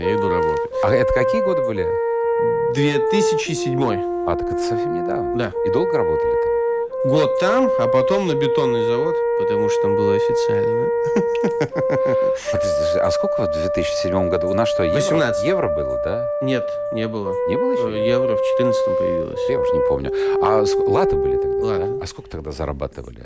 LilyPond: \new Staff \with { instrumentName = "horn" } { \time 4/4 \tempo 4 = 87 ais'4 c''4. ais'4. | a'4 f'2. | ais'2 c''2 | ais'1~ |
ais'4 c''4 d''2~ | d''1~ | d''4 b'4 c''2 | b'4 g'2. | }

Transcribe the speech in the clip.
Я иду работать. А это какие годы были? 2007 А, так это совсем недавно. Да. И долго работали там? год там, а потом на бетонный завод, потому что там было официально. Подождите, а сколько в 2007 году? У нас что, евро? 18. Евро было, да? Нет, не было. Не было еще? Э, Евро в 14 появилось. Я уж не помню. А латы были тогда, Латы. да? А сколько тогда зарабатывали?